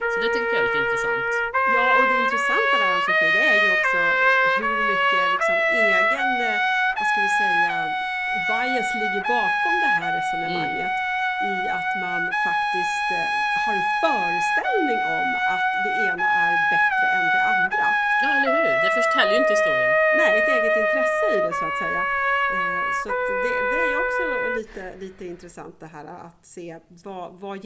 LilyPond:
\new Staff \with { instrumentName = "trumpet" } { \time 4/4 \tempo 4 = 78 ais'2 c''4 cis''4 | dis''4 c''4 cis''4 e''4 | fis''4 gis''4 fis''2 | gis''4 fis''2. |
gis''2. fis''4~ | fis''4 gis''4 fis''4 gis''4 | e''4 dis''2. | cis''2 b'2 | }